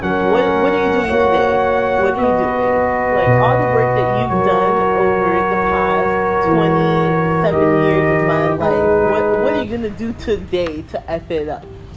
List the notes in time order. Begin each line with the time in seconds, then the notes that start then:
0.00 F#3 C#4 A#4 F#5
1.07 A#3 F#4 C#5
2.15 B3 B4 D#5
3.26 B2
4.28 F#3 A#4 C#5
6.44 E3
7.50 D#3 G4 D#5
8.59 G#3 D#4 G#4 B4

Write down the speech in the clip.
what what are you doing today? What are you doing? Like all the work that you've done over the past 27 years of my life. What what are you going to do today to f it up?